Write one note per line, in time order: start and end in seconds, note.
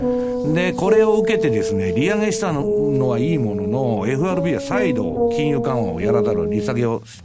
0.00 0.83 B3
0.83 2.55 A3
2.60 4.29 G#3
4.29 4.71 C#4
4.71 5.14 B3
5.15 6.00 A#3
6.00 6.86 G#3